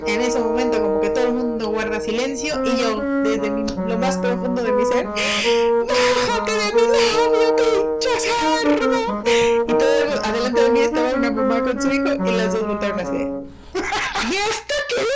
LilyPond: \new Staff \with { instrumentName = "bassoon" } { \time 4/4 \tempo 4 = 143 dis1~ | dis2 c'4 cis'4 | cis4 fis2 b4 | gis4 ais4 b4 gis4 |
ais4 dis2. | dis'8 d'8 c'8 gis8 ais4 dis4 | gis4 ais4 dis'8 cis'8 c'4 | cis'4 fis4 gis4 cis4 | }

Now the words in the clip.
En ese momento, como que todo el mundo guarda silencio. Y yo, desde mi, lo más profundo de mi ser, ¡Bájate de mi novio, pinche cerdo! Y todo el mundo- adelante de mí estaba una mamá con su hijo y las dos voltaron así de. ¿Y esto qué